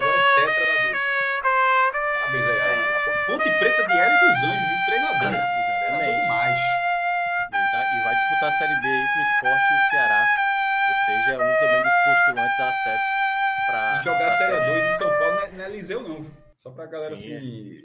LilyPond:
\new Staff \with { instrumentName = "trumpet" } { \time 4/4 \tempo 4 = 124 cis''4 dis''4 cis''4 c''4 | d''2. dis''4 | f''4 g''2 f''4~ | f''2.~ f''8 g''8~ |
g''2~ g''16 gis''4~ gis''16 g''8~ | g''8 gis''4 g''2 dis''8~ | dis''8 f''4 g''2~ g''8~ | g''4 f''4 dis''4 d''4 | }